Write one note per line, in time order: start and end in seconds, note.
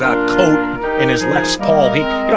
0.00 0.81 A#2
0.00 0.79 D4
0.00 0.78 F4
0.00 1.56 A#4
0.79 1.19 D#3
0.79 1.57 D#4
0.79 1.18 G4
1.18 1.58 F3
1.18 1.57 G#4
1.57 1.97 G3
1.57 1.96 A#3
1.57 2.35 A#4
1.57 2.35 D#5
1.97 2.35 G#3
1.97 2.35 C4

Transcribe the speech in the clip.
uh, coat and his Les Paul. He, you know,